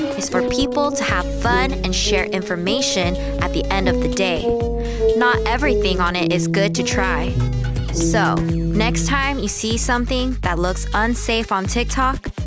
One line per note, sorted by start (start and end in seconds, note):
0.00 0.29 C#4
0.32 0.88 B3
0.88 1.47 C#4
1.49 2.04 F#3
2.04 2.63 G#3
2.67 3.83 C#4
3.83 4.41 B3
4.41 4.98 A#3
4.98 5.56 A3
5.63 5.88 G#3
5.88 6.17 F#3
6.17 6.76 E3
6.76 7.34 B3
7.34 7.93 B2
7.94 9.12 E3